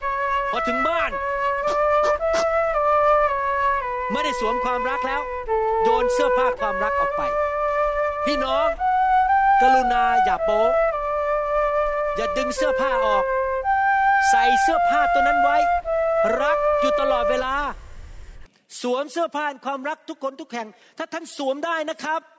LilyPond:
\new Staff \with { instrumentName = "flute" } { \time 4/4 \tempo 4 = 110 cis''4 e''4 cis''4 d''4 | e''4 d''4 cis''4 b'4~ | b'2 a'4 b'4 | cis''4 d''2~ d''8 e''8 |
fis''4 g''4 fis''4 e''4 | d''2. c''4~ | c''4 g''2 f''4~ | f''4 e''4 d''2 | }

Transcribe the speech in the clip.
พอถึงบ้านไม่ได้สวมความรักแล้วโยนเสื้อผ้าความรักออกไปพี่น้องกรุณาอย่าโป๊ะอย่าดึงเสื้อผ้าออกใส่เสื้อผ้าตัวนั้นไว้รักอยู่ตลอดเวลาสวมเสื้อผ้าความรักทุกคนทุกแห่ง ถ้าท่านสวมได้นะครับ